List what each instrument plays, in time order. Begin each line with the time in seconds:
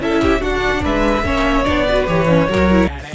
0.00 cello C#4, viola E4, violin A4 E5
0.22 violin G4
0.40 viola D4, cello D4, violin F#4 F#5
0.83 cello G#3, violin B4 E5
1.24 cello A#3, viola C#4, violin C#5
1.64 cello B3, viola D4, violin D5
1.86 viola F#4, violin B4
2.06 cello E3, viola G4, violin C#5
2.28 viola C#4
2.48 cello F#3, viola F#4, violin A#4
2.71 viola E4